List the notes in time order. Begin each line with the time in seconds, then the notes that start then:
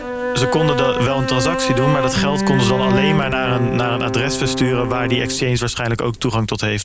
0.00 B3
1.08 C4
2.14 G3
3.23 C3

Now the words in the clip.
ze konden wel een transactie doen, maar dat geld konden ze dan alleen maar naar een, naar een adres versturen waar die exchange waarschijnlijk ook toegang tot heeft.